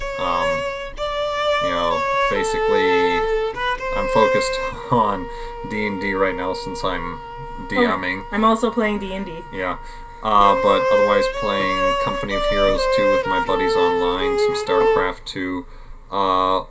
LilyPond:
\new Staff \with { instrumentName = "violin" } { \time 4/4 \tempo 4 = 127 cis''2 d''2 | cis''4 a'2~ a'8 b'8 | c''2 ais'2~ | ais'1~ |
ais'1~ | ais'2 c''2 | cis''2 d''4 c''4 | ais'8 a'4. gis'4 a'4 | }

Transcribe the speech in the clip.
Um, you know, basically, I'm focused on D and D right now since I'm DMing. I'm also playing D and D. Yeah. Uh, but otherwise playing Company of Heroes 2 with my buddies online, some StarCraft 2, uh,